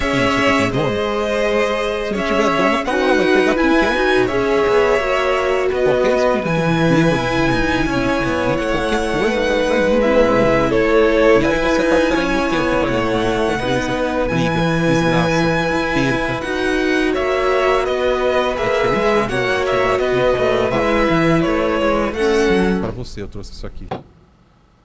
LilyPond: <<
  \new Staff \with { instrumentName = "violin" } { \time 4/4 \tempo 4 = 84 e''4 dis''2 e''4 | fis''4 gis''4 e''2 | dis''4 gis''2. | fis''2 e''4 cis''4 |
gis''2 fis''2 | gis''2. fis''4 | e''4 dis''4 e''4 fis''8 e''8 | dis''4 e''4 cis''4 fis''4 | }
  \new Staff \with { instrumentName = "violin" } { \time 4/4 cis''4 c''2 cis''4 | b'2 cis''2 | b'2. cis''4~ | cis''4 b'2 a'4 |
b'4 cis''2 b'4~ | b'1 | cis''4 b'2 cis''4 | b'2. a'4 | }
  \new Staff \with { instrumentName = "viola" } { \time 4/4 gis'1 | fis'4 e'8 fis'8 gis'4 fis'4~ | fis'4 e'2.~ | e'4 dis'4 e'2~ |
e'2. dis'4 | e'2. fis'4~ | fis'2 gis'4 fis'4~ | fis'4 e'2 cis'4 | }
  \new Staff \with { instrumentName = "cello" } { \time 4/4 cis'4 gis2 cis'4 | dis'4 e'8 dis'8 cis'8 b8 ais4 | b4 e4 e'8 dis'8 cis'8 b8 | a4. gis4. a4 |
e'8 dis'8 cis'8 b8 a4 b4 | e2 e'4 dis'4 | ais4 b4 ais8 gis8 ais4 | b8 a8 gis8 e8 a8 gis8 a8 fis8 | }
>>